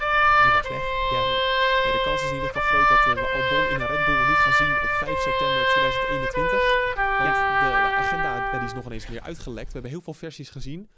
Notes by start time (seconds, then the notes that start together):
0.00 D5
0.64 C5
2.54 D5
3.16 C5
3.79 D5
5.06 C5
6.33 B4
6.96 G4